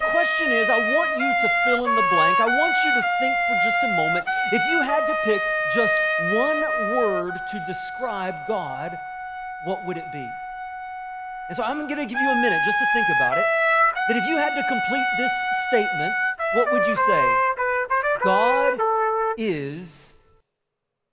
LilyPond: \new Staff \with { instrumentName = "trumpet" } { \time 4/4 \tempo 4 = 99 dis''2 f''4 cis''4 | fis''4 f''2 fis''4 | dis''1 | fis''1~ |
fis''1 | gis''2 e''4 fis''4~ | fis''2. e''8 d''8 | c''4 b'8 c''16 d''16 b'4 a'4 | }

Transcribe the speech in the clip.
question is I want you to fill in the blank. I want you to think for just a moment if you had to pick just one word to describe God, what would it be? And so I'm going to give you a minute just to think about it. That if you had to complete this statement, what would you say? God is